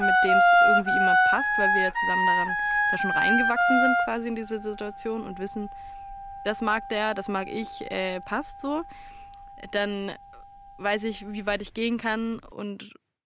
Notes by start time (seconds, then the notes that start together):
0.00 F#5
0.27 F5
0.85 F#5
1.37 G#5
1.94 A#5
2.47 G#5
2.98 G5
3.55 F5
4.07 G5